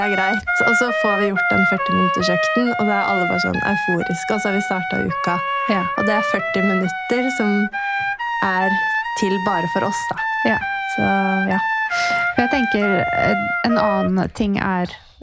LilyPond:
\new Staff \with { instrumentName = "trumpet" } { \time 4/4 \tempo 4 = 136 fis''4 f''4 dis''4 f''4 | cis''4 dis''4 f''2 | gis''4 fis''2~ fis''8 cis''8~ | cis''4. d''4 e''4 fis''8~ |
fis''4. g''4 ais''4 a''8~ | a''8 ais''2~ ais''8 a''4 | g''2 a''4 f''4 | g''4 f''2 dis''4 | }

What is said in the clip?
er greit. Og så får vi gjort den 40-minuttersøkten, og da er alle bare sånn euforiske. Og så har vi starta uka. Ja. Og det er 40 minutter som er til bare for oss, da. ja. Så ja. Jeg tenker eh, en annen ting er